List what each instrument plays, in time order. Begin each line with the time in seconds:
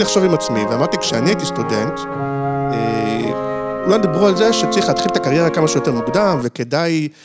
0.00 double bass G#3, trombone D#4, saxophone G#4, flute C5
0.53 double bass F#3
1.07 double bass F3, trombone C#4, flute C#5
1.60 double bass D#3
2.15 double bass C#3, flute F5
3.20 double bass G#3, trombone C4, flute D#5
3.75 saxophone F#4
4.30 double bass A3, saxophone F4, flute F5
5.36 double bass A#3, trombone C#4, flute C#5
5.91 trombone D#4, saxophone A#4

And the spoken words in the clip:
לחשוב עם עצמי, ואמרתי, כשאני הייתי סטודנט, אה, כולם דיברו על זה שצריך להתחיל את הקריירה כמה שיותר מוקדם, וכדאי